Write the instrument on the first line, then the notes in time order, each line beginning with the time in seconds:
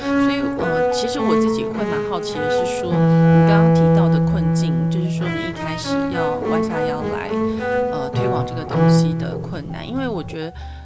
double bass
0.00 C#4
0.62 B3
1.17 A3
1.76 G#3
2.34 B3
2.90 E3
5.26 E4
5.56 D#4
5.84 C#4
6.12 B3
6.45 A3
6.71 B3
7.00 G#3
7.29 A3
7.58 B3
8.14 B2
8.74 E3